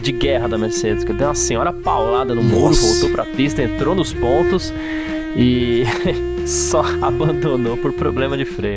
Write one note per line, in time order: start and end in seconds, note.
0.01 1.83 F4
1.83 2.29 G4
2.29 3.20 F4
3.20 4.12 D#4
4.14 4.58 F4
4.58 5.50 D#4
5.51 8.69 F4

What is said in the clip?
de guerra da Mercedes, que deu uma senhora paulada no Nossa. muro, voltou para a pista, entrou nos pontos e só abandonou por problema de freio.